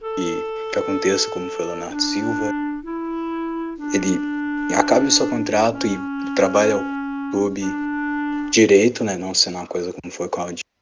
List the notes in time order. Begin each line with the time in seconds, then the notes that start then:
0.00 A4
1.89 D4
2.83 E4
3.77 D4
5.71 C#4
7.58 D4